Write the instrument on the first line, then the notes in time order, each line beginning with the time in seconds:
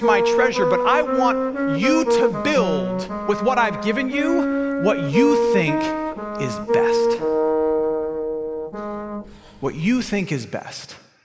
bassoon
0.00 A#3
0.53 B3
1.04 C4
1.53 C#4
1.81 C4
2.04 A#3
2.32 G#3
2.55 F#3
3.08 G#3
4.09 C#4
5.12 A#3
5.65 D#4
6.15 G#3
6.66 A#3
7.18 D#3
8.72 G#3